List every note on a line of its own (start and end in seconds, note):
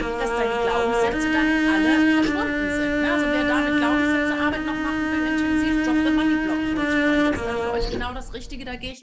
0.00 1.12 A#3
1.12 2.25 D#4
2.26 4.53 D4
4.53 6.76 D#4
6.76 7.33 D4
7.35 7.92 A#3